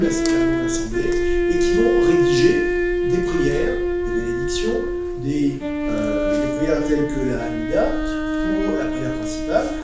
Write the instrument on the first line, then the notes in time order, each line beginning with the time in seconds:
viola
0.01 E4
0.91 F4
5.59 D4
7.37 D#4